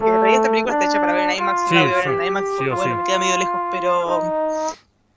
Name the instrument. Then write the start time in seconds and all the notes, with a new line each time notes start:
trombone
0.00 A3
0.69 D4
1.38 F4
2.05 G4
2.71 F4
4.07 D#4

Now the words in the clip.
Que en realidad esta película está hecha para ver en IMAX. no la voy a ver en IMAX porque, bueno, me queda medio lejos, pero.